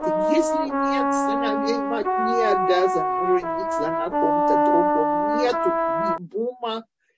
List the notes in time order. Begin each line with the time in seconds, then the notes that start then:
0.00 D#4
0.68 C#4
2.04 F#4
3.41 E4
4.10 D4
5.51 E4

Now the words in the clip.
Если нет сыновей, мать не обязана жениться на ком-то другом. Нету ни бума,